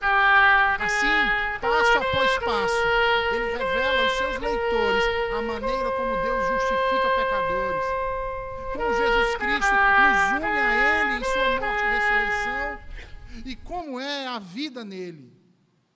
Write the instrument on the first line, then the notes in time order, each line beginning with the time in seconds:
oboe
0.01 G4
0.79 G#4
1.62 A#4
2.00 C5
2.40 A#4
3.59 C5
4.41 A#4
5.61 C5
8.78 A#4
9.39 G#4
9.60 G4
10.41 G#4
11.21 C5
11.60 G#4